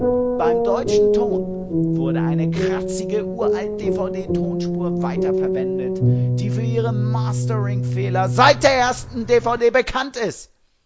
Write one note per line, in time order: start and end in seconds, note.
0.00 0.41 B3
0.41 0.84 A#3
0.86 1.27 G#3
1.27 1.69 F#3
1.69 2.55 E3
2.56 3.39 F#3
3.39 3.83 G#3
3.83 4.26 F#3
4.28 5.14 F3
5.15 6.00 F#3
6.00 8.58 B2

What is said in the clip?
Beim deutschen Ton wurde eine kratzige Uralt-DVD-Tonspur weiterverwendet, die für ihre Mastering-Fehler seit der ersten DVD bekannt ist.